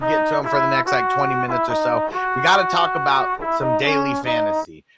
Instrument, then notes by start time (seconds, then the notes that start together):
trombone
0.01 D#4
0.44 E4
0.85 F#4
1.49 E4
1.69 D#4
2.12 F#4
3.41 E4
3.62 D#4
3.83 C#4
4.24 D#4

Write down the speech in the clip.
get to them for the next like 20 minutes or so. We got to talk about some daily fantasy.